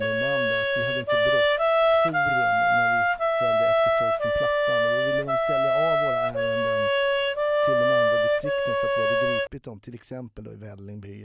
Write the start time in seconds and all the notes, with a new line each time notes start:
0.00 C#5
1.07 D5
1.58 E5
2.12 F5
3.18 E5
4.19 D5
5.26 E5
6.33 C#5
7.35 D5
8.43 C#5